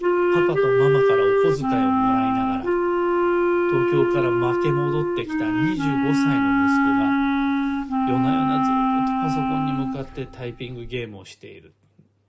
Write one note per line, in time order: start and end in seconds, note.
0.00 0.53 F4
0.53 1.58 G4
1.58 2.62 C4
2.62 5.25 F4
5.25 5.76 D#4
5.76 7.86 C#4
7.88 9.99 C4